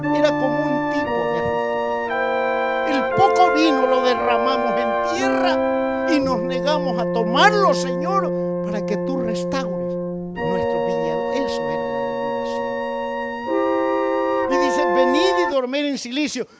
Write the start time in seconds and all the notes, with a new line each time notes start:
0.00 D4 F4 D5 A5
1.06 A#3 A#5
2.06 E4 C5 G5
3.10 A3 F4 F5
3.63 G5
4.16 A#3 D5
5.16 C4 E4 C5
6.22 F3 F4 A5
10.35 A#3 C#5 A#5
13.45 E4 G4 C5
14.49 F4 A5